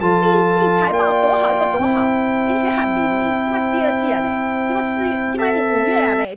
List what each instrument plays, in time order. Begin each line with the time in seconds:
0.00 tuba F3, trombone F4, horn A4, trumpet A5
0.88 tuba A#3, horn D5, trumpet G5
1.78 tuba C4, trombone E4, horn C5
5.37 trombone A4, trumpet E5